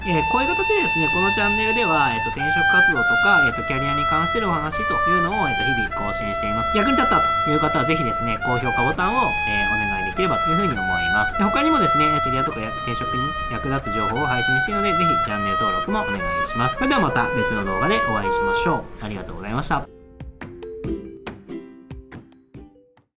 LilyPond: \new Staff \with { instrumentName = "oboe" } { \time 4/4 \tempo 4 = 102 a''1 | g''4 f''4 e''2 | d''4 g''4 e''2~ | e''2~ e''16 f''8 g''8 gis''8.~ |
gis''4~ gis''16 e''4 fis''4 e''8.~ | e''4~ e''16 dis''2~ dis''16 e''8 | fis''4 e''4 dis''4 b'8 cis''8 | dis''8 cis''8 b'4 cis''4 ais'4 | }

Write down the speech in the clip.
え、こういう形でですね、このチャンネルでは、えっ、と、転職活動とか、えっ、と、キャリアに関するお話というのを、えっ、と、日々更新しています。役に立ったという方はぜひですね、高評価ボタンを、えー、お願いできればというふうに思います。他にもですね、キャリアとか転職に役立つ情報を配信しているので、ぜひチャンネル登録もお願いします。それではまた別の動画でお会いしましょう。ありがとうございました。